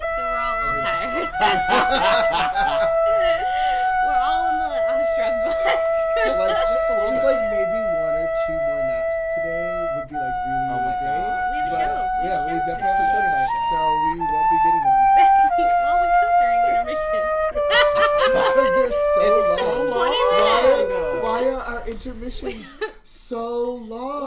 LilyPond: \new Staff \with { instrumentName = "flute" } { \time 4/4 \tempo 4 = 89 e''2 fis''4 e''8 fis''16 g''16 | e''4 fis''2 e''4~ | e''1~ | e''2. fis''4~ |
fis''2. g''4 | ais''4 a''4 g''4 f''4~ | f''4 dis''4 d''4 c''4 | d''4 b'2. | }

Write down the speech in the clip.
So we're all a little tired. we're all on the on a strug bus. like just a little Just bit. like maybe one or two more naps today would be like really, Oh really my great. God. We have a But- show. We yeah, have a we show definitely have a show We a tonight, show. so we won't be getting one That's well, we could during intermission. because they're so It's long. so 20 Why, long. why are our intermissions so long?